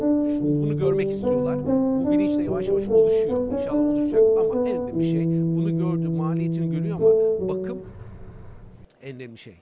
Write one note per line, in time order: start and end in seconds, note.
0.00 0.40 D4
0.40 0.80 D3
0.80 1.21 G3
1.22 1.63 B3
1.66 2.04 C4
2.04 2.45 D4
2.47 2.66 F#3
2.66 2.86 G3
2.89 3.28 A3
3.28 3.49 B3
3.50 3.69 C#4
3.69 4.10 D4
4.12 4.52 A3
4.52 4.91 B3
4.91 6.97 E3
6.99 7.39 A3
7.39 7.80 F#3